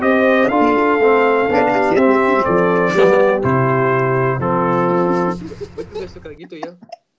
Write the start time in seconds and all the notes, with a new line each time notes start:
0.00 C4 G4 C5 D#5
0.48 D4 F4 A4 F5
0.99 A3 C4
1.49 B3 D4
1.71 G4
1.95 C4 E5
2.44 F3 A4 D5
2.92 G3 B3 G4
3.42 C3 E4 C5
4.39 F3 C4 F4 A4